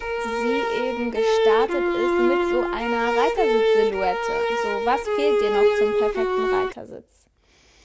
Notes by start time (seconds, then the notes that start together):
0.00 A#4
1.14 A4
1.68 F4
2.79 A#4
3.36 A4
3.93 A#4
5.04 G#4
6.14 F#4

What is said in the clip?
sie eben gestartet ist mit so einer Reitersitz-Silhouette. So, was fehlt dir noch zum perfekten Reitersitz?